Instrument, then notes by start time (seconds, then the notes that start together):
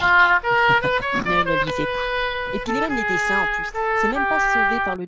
oboe
0.00 F4
0.43 A#4
0.81 B4
1.01 C#5
1.25 D5
1.45 C5
1.66 B4
2.67 A4
2.88 G#4
3.74 A4
4.14 G4